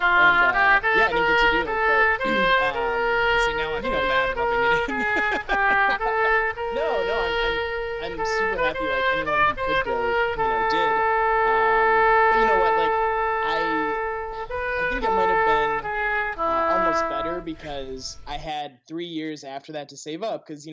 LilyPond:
\new Staff \with { instrumentName = "oboe" } { \time 4/4 \tempo 4 = 110 f'4 g'8 a'8 ais'4 a'4 | c''4 ais'2 c''4 | ais'4 gis'4 g'4 a'4 | ais'2. a'8. b'16 |
c''4 d''8 c''8 ais'4 a'4~ | a'1~ | a'2~ a'8 b'4 a'8~ | a'4 gis'4 e'2 | }